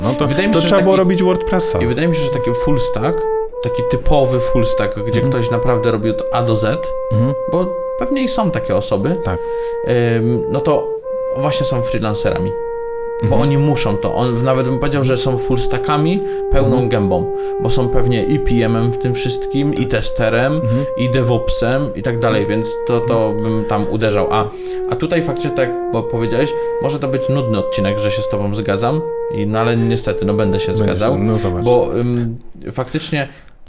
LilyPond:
\new Staff \with { instrumentName = "horn" } { \time 4/4 \tempo 4 = 60 d'4 a'4 b'4 a'8 b'8 | c''4 b'4 c''2~ | c''4 ais'4 a'4 c''4 | ais'2. g'4~ |
g'1 | c''2 ais'2 | gis'8 fis'8 f'4 ais'4 c''4~ | c''8 ais'4 a'16 g'16 a'4 f'4 | }